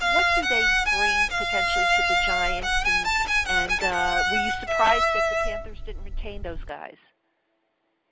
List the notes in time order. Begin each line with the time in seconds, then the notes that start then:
0.00 F5
0.42 F#5
0.85 G#5
1.30 F5
2.62 F#5
2.84 G#5
3.04 A5
3.27 G#5
3.45 F#5
3.69 G#5
3.81 A5
3.93 F#5
4.67 E5